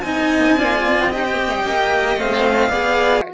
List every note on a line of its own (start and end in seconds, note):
0.00 1.63 C4
0.00 0.57 D#4
0.00 0.56 D#5
0.00 1.07 G#5
0.57 1.11 F4
0.57 1.09 D5
1.09 2.18 G4
1.09 2.70 D#5
1.09 2.18 G5
1.64 2.16 A#3
2.16 2.69 A3
2.16 2.71 C4
2.16 3.21 F5
2.69 3.21 B3
2.69 3.21 G#4
2.69 3.21 D5